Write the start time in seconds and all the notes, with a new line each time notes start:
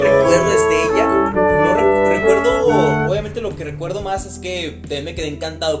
0.00 G#3 E4 B4 D5
0.22 E3 G#4 C#5
0.42 A3 A4
0.88 C#4 E4 A4
1.10 G3
1.32 F#3 D4 A4 D5
1.76 G3 B4 E5
2.21 A3 C#4 A4
2.64 D3 A3 F#5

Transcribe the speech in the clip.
recuerdes de ella? No recu- recuerdo, obviamente lo que recuerdo más es que me quedé encantado.